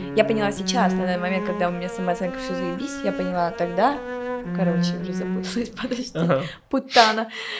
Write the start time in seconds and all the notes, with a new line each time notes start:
0.00 C#3
0.56 F#3
1.12 G#3
1.68 A#3
2.23 C4
2.79 C#4
3.35 A#3
3.93 B3
4.44 F3
5.00 F#3